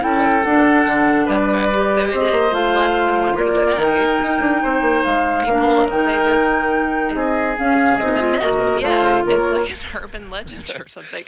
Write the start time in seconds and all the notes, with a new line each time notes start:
0.00 C#4 E4 A4 G5
0.43 D4 F#5
0.85 D3
1.25 G3 B4 D5
1.72 G4
2.11 C4 C5 D#5
2.31 A#3
2.51 A3 F4 F5
3.35 A#3 A#4 D5
3.75 D#3 D#4 G5
4.22 D#4
4.40 D4
4.62 C4 C5
4.81 A#3
5.03 G#3 F5
5.45 A#3 D4 A#4
5.90 D#3 D#4 G5
7.13 C4 G#4 D#5
7.56 C#4 F5
7.97 C4 D#4 D#5
8.18 F4
8.40 A#3 F#4 A#4
8.81 A3 F4 C5 F5
9.25 A#3 A#4 C#5